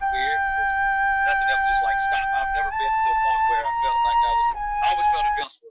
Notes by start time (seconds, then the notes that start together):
0.00 G5
2.70 A5
3.62 A#5
4.53 G#5